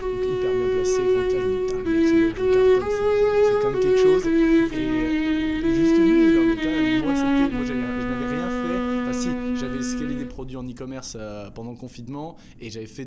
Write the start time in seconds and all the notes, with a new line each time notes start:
0.00 F#4
1.85 E4
2.37 F#4
2.80 G#4
3.73 F#4
4.23 E4
4.70 D#4
5.62 E4
6.57 D#4
7.03 C#4
7.50 B3